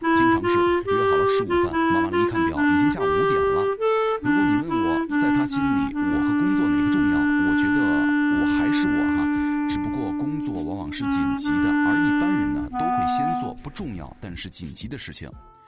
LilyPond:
\new Staff \with { instrumentName = "clarinet" } { \time 4/4 \tempo 4 = 142 e'4 f'4 g'4. f'8 | e'4 f'8 e'8 d'4 g'4~ | g'4 a'4 d'4 e'4 | d'4 cis'4 d'2~ |
d'1~ | d'1~ | d'2 cis'4 d'4~ | d'2 b2 | }